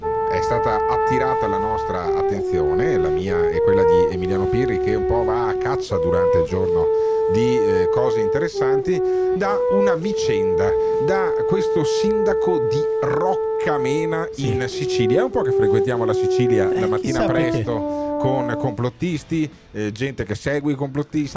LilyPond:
\new Staff \with { instrumentName = "horn" } { \time 4/4 \tempo 4 = 102 a'2.~ a'8 g'8 | fis'4. gis'8 ais'4 fis'4~ | fis'2 b'4 a'4~ | a'2~ a'8 g'8 fis'4 |
b'4 a'2.~ | a'1~ | a'8 g'8 fis'4 g'4 fis'4~ | fis'4 e'4 d'2 | }